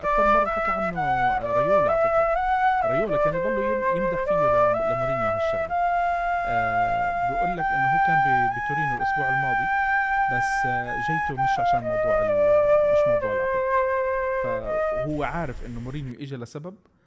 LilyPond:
\new Staff \with { instrumentName = "flute" } { \time 4/4 \tempo 4 = 127 d''4 e''4 fis''4 d''4 | e''4 fis''4 e''8 d''8 c''4~ | c''4 d''4 e''2 | f''1 |
g''2 gis''4 g''4~ | g''2. gis''4 | g''8 f''8 dis''4 d''2 | c''2. dis''4 | }